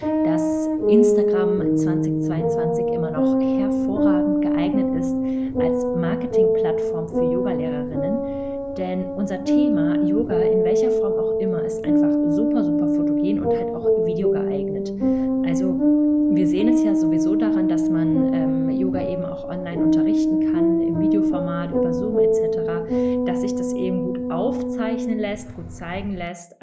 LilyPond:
\new Staff \with { instrumentName = "tuba" } { \time 4/4 \tempo 4 = 76 dis'4 gis4 dis4 ais4 | c'4 d'4 c'4 b4 | a4 b4 cis'2 | d'4 a2 d'4~ |
d'4 ais8 a8 g4 c'4 | d'4 dis'2 c'4 | cis'4 dis'4 e'8 dis'8 cis'8 b8 | a4 b2. | }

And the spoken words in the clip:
dass Instagram 2022 immer noch hervorragend geeignet ist als Marketingplattform für Yogalehrerinnen. Denn unser Thema Yoga in welcher Form auch immer ist einfach super, super fotogen und halt auch videogeeignet. Also wir sehen es ja sowieso daran, dass man ähm, Yoga eben auch online unterrichten kann, im Videoformat, über Zoom etc., dass sich das eben gut aufzeichnen lässt, gut zeigen lässt.